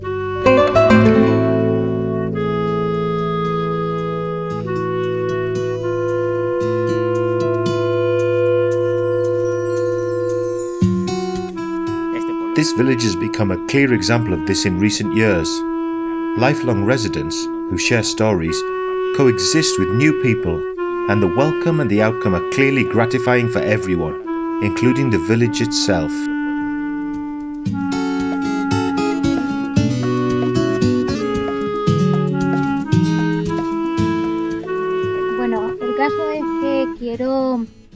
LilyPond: \new Staff \with { instrumentName = "clarinet" } { \time 4/4 \tempo 4 = 52 fis'2 gis'2 | fis'4 f'2.~ | f'2 e'2 | dis'4 e'2. |
fis'2 f'4 fis'4~ | fis'4 e'4 d'2 | cis'2 fis'4 gis'4 | cis'8 dis'8 e'4 fis'4 gis'8 e'8 | }